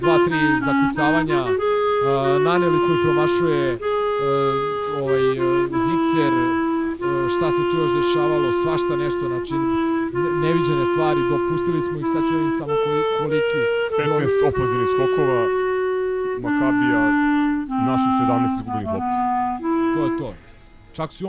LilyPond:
\new Staff \with { instrumentName = "clarinet" } { \time 4/4 \tempo 4 = 95 f'8 dis'8 cis'8 dis'8 f'16 fis'16 gis'4 fis'8 | f'2 gis'2 | g'8 f'8 e'2 f'4~ | f'2. e'4 |
f'2. e'4 | a'4 ais'4 a'8 g'8 fis'4~ | fis'2 d'2 | c'4. b16 a16 b4 e'4 | }